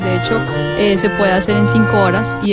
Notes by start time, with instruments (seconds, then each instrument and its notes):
0.00 double bass A#2, viola D4, oboe A#4, clarinet F5
0.22 double bass C3, viola D#4
0.46 double bass D3, viola F4, clarinet D5
0.72 double bass D#3
0.95 double bass F3, oboe A4
1.02 clarinet C5
1.21 viola D#4
1.46 double bass A#2, viola C#4, oboe F4, clarinet A#4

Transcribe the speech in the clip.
De hecho, eh, se puede hacer en cinco horas y